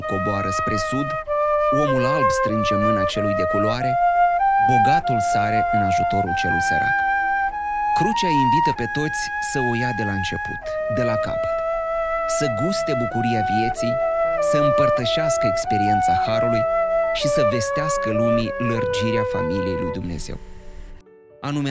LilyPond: \new Staff \with { instrumentName = "flute" } { \time 4/4 \tempo 4 = 96 dis''2 d''4 c''4 | d''4 dis''4 f''4 g''4 | f''2 g''2 | gis''4 ais''4 gis''2~ |
gis''4 dis''4 e''2~ | e''4 fis''4 e''4 d''4 | e''4 fis''4 e''4. d''8 | cis''4 d''8 cis''8 b'2 | }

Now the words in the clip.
coboară spre sud, omul alb strânge mâna celui de culoare, bogatul sare în ajutorul celui sărac. Crucea îi invită pe toți să o ia de la început, de la capăt. Să guste bucuria vieții, să împărtășească experiența Harului și să vestească lumii lărgirea familiei lui Dumnezeu. Anume